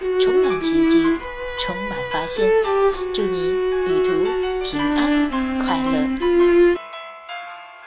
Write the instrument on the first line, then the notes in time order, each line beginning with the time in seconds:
viola
0.01 F#4
0.60 E4
1.20 B4
2.37 A4
2.64 G4
2.94 F#4
4.73 D4
5.29 C4
6.20 F4